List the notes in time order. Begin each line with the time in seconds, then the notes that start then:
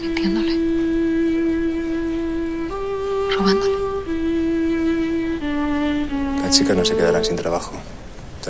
0.00 E4
2.69 G4
4.06 E4
5.40 D4
6.09 C#4
6.73 A3